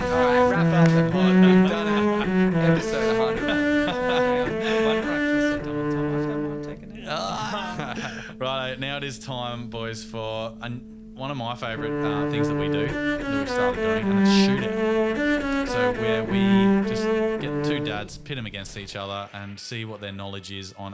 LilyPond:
\new Staff \with { instrumentName = "cello" } { \time 4/4 \tempo 4 = 107 b4 e4 fis4 gis4 | fis8 e8 a4 d'4 b4 | a4 d'4 d2 | a1~ |
a1~ | a4 d2 d'8 cis'8 | b8 a8 g4 a4 d'8 cis'8 | b8 a8 g4 a4 d4 | }